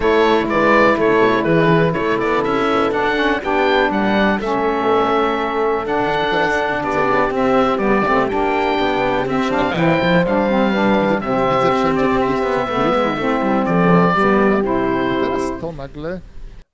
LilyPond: <<
  \new Staff \with { instrumentName = "oboe" } { \time 4/4 \tempo 4 = 123 cis''4 d''4 cis''4 b'4 | cis''8 d''8 e''4 fis''4 g''4 | fis''4 e''2. | fis''2 d''4 e''4 |
d''4 g''2 e''8 f''8 | g''4 f''2 e''4~ | e''8 d''8 e''2. | d''2 c''2 | }
  \new Staff \with { instrumentName = "horn" } { \time 4/4 a'4 b'4 a'4 gis'4 | a'2. g'4 | d''4 a'2.~ | a'2 g'2~ |
g'1 | c''2 b'4 g'4~ | g'2 b'4 e'4 | a'4 g'2. | }
  \new Staff \with { instrumentName = "saxophone" } { \time 4/4 e'1~ | e'2 d'8 cis'8 d'4~ | d'4 cis'2. | d'2. c'4 |
b8 c'8 d'2 c'8 d'8 | e'4 d'8 c'8 d'4 c'4~ | c'2 b4 c'4~ | c'4 b4 e'2 | }
  \new Staff \with { instrumentName = "cello" } { \time 4/4 a4 gis4 a4 e4 | a8 b8 cis'4 d'4 b4 | g4 a2. | d'2 b4 c'4 |
g8 a8 ais4 b4 c'4 | e8 f8 g2 c4 | c'4. b8 a8 gis8 a8 g8 | f4 g4 c2 | }
>>